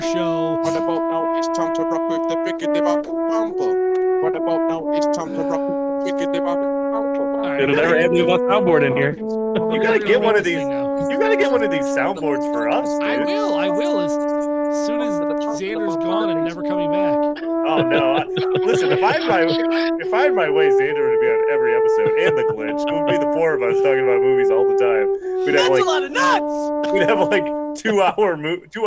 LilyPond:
\new Staff \with { instrumentName = "horn" } { \time 4/4 \tempo 4 = 69 e'2. d'8 e'8 | fis'4 e'8 d'8 cis'2~ | cis'4 b4. a4 gis8 | cis'2 d'2~ |
d'2 e'4 d'4 | e'4 fis'4 e'4 fis'8 g'8 | a'2 d'4 g'4~ | g'4 fis'4 d'2 | }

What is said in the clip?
show. What about now? It's time to rock with the biggity back bumper. What about now? It's time to rock with the biggity back bumper. All right, Should have never had me a soundboard in here. You gotta get one of these. now. You gotta get one of these soundboards for us, dude. I will. I will. As soon as Xander's gone and never coming back. Oh no! I, listen, if I had my if I had my way, Xander would be on every episode, and the glitch. It would be the four of us talking about movies all the time. We'd have That's like a lot of nuts. we'd have like two hour mo- two